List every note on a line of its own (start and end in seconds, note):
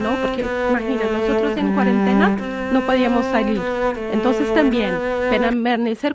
0.00 0.38 C4
0.42 0.78 B3
0.78 1.56 A3
1.59 2.38 G3
2.38 3.56 C4
3.56 3.95 B3
3.95 4.72 A3
4.72 5.51 B3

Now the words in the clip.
¿no? Porque imagina, nosotros en cuarentena no podíamos salir. Entonces también permanecer